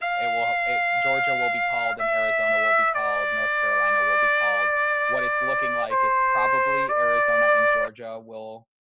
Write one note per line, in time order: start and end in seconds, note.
0.01 1.98 F5
1.99 2.93 E5
2.93 5.88 D5
5.90 6.88 C5
6.88 7.86 D5